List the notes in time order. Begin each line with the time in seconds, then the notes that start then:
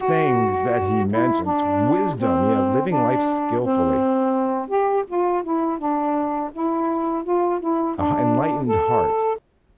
0.00 F#4
1.09 E4
1.43 D4
2.18 C4
2.88 D4
3.61 C4
4.68 G4
5.07 F4
5.43 E4
5.78 D4
6.52 E4
7.23 F4
7.60 E4
7.95 D4
8.65 A4